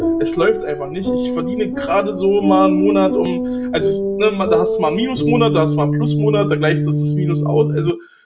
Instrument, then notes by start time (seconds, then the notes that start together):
tuba
0.00 E4
0.34 F#4
1.04 B3
1.72 C#4
2.41 D4
3.08 B3
3.79 G3
4.45 A3
5.17 D3